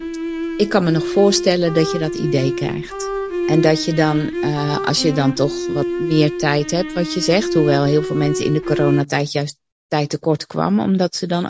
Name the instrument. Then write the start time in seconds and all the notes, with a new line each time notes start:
viola
0.00 E4
0.82 F4
1.65 G4
2.03 F4
2.89 G4
3.30 F4
3.71 D#4
4.32 F4
4.55 G4
4.95 C4
5.35 F4
6.58 D#4
7.39 F4
7.81 F#4
8.63 F4